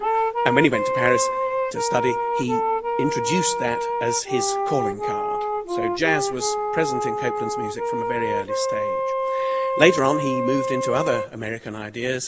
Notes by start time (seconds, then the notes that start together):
0.00 A4
0.32 A#4
0.71 C5
1.74 A#4
2.46 A4
2.81 A#4
4.24 G4
4.96 G#4
5.63 F4
5.99 G4
6.36 G#4
7.75 A#4
8.46 C5